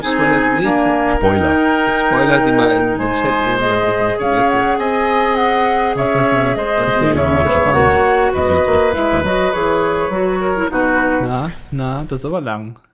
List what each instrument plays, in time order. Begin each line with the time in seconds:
0.00 bassoon C4, clarinet D#4, oboe G#4, flute G#5
0.62 clarinet A#3, bassoon D4, oboe A#4
1.19 clarinet D#4, bassoon D#4, flute G5
2.37 bassoon D#3
2.97 bassoon G#3, oboe C5, flute G#5
3.58 clarinet G#4, flute D#5
4.18 bassoon C#4, oboe C#5, flute F5
4.48 flute F#5
4.77 bassoon C4, oboe D#5, flute G#5
5.35 flute F#5
5.96 bassoon C#4, oboe C#5, flute E5
6.55 bassoon G#3, oboe C5, flute D#5
7.14 bassoon C#4, oboe C#5, flute E5
7.44 bassoon B3
7.72 bassoon A#3, clarinet F#4, flute F#5
8.32 bassoon B3, oboe B4, flute D#5
8.65 bassoon A#3
8.93 bassoon G#3, clarinet E4, flute E5
9.23 bassoon F#3, clarinet F#4, flute D#5
9.52 bassoon E3, clarinet G#4, flute C#5
10.09 bassoon F#3, clarinet F#4
10.40 oboe A#4
10.56 clarinet E4
10.68 bassoon B2, clarinet D#4, oboe F#4, flute B4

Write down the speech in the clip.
ich spoilere sie nicht. Spoiler. Ich spoilere sie mal in den Chat eben, damit ich sie nicht vergesse. Mach das mal. Und Jetzt bin ich aber mal gespannt. mal. Jetzt Ja. bin ich echt gespannt. Na, na, das ist aber lang.